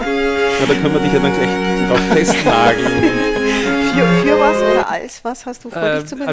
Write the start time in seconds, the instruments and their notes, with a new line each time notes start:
0.00 viola C#4, cello C#4, violin G#4 F5
0.63 cello F#3, violin A#4 F#5
2.40 cello G#3, viola D#4, violin G#4 G#5
2.72 cello A#3, viola C#4
3.03 cello C4, viola D#4
3.35 cello G#3, viola C4
3.62 cello C#4, viola C#4, violin F5
3.93 cello F3, viola G#4, violin C#5
4.23 cello G#3, violin C5 D#5
4.54 viola F#4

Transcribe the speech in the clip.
Ja, da können wir dich ja dann gleich drauf festnageln. und Für, für was oder als was hast du vor, Äh, dich zu bewerben?